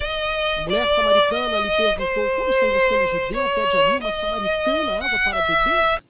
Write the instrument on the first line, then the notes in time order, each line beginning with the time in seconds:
violin
0.00 D#5
0.69 D5
1.30 D#5
1.98 C5
3.33 C#5
4.01 D#5
5.00 F#5
5.32 E5